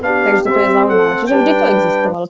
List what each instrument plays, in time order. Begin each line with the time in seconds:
0.00 tuba B3, trombone D4, horn G4, trumpet F5
0.45 tuba C4, trombone C4, trumpet E5
0.88 tuba A3, horn A4, trumpet F#5
1.26 tuba G3, trombone D4, horn B4, trumpet G5